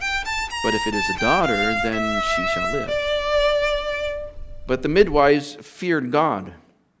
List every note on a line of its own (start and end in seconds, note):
0.00 0.24 G5
0.25 0.49 A5
0.50 0.92 A#5
0.92 1.16 A5
1.18 1.42 G5
1.43 1.90 F5
1.92 2.87 E5
2.87 4.29 D5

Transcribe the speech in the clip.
But if it is a daughter, then she shall live. But the midwives feared God